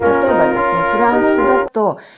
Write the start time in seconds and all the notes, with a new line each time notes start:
0.00 A#3 C#4 F4 A#4
0.27 C4 D#4
0.55 C#4 F4
1.11 D#4 G4
1.37 C#4 F4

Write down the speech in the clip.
例えばですね、フランスだと、